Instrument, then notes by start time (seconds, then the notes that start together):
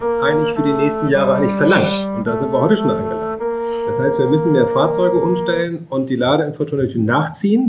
bassoon
0.00 A#3
0.54 A3
1.13 G3
2.24 A3
3.38 A#3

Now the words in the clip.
eigentlich für die nächsten Jahre eigentlich verlangt. Und da sind wir heute schon angelangt. Das heißt, wir müssen mehr Fahrzeuge umstellen und die Ladeinfrastruktur nachziehen.